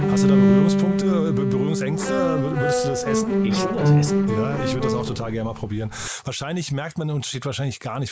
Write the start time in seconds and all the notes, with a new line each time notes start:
0.00 G3
2.04 C4
2.55 B3
3.05 A3
3.27 G3
3.54 F#3
3.80 D3
4.06 G3
4.27 A3
4.56 C4
4.80 A3